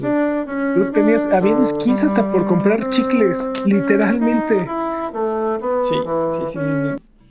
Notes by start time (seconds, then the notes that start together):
0.02 D4
0.46 C#4
0.92 D4
1.40 D3
1.86 G3
2.78 C4
3.70 C#4
4.19 D#4
4.66 E4
5.13 A3
5.60 B3
6.04 E3
6.54 C#4